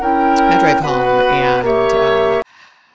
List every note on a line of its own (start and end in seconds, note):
0.00 0.81 C#4
0.00 0.82 E4
0.00 0.81 A#4
0.00 0.81 G5
0.81 1.61 B3
0.81 1.63 F#4
0.81 1.64 B4
0.81 1.62 F#5
1.61 2.42 A#3
1.61 2.42 G4
1.61 2.42 C#5
1.61 2.42 E5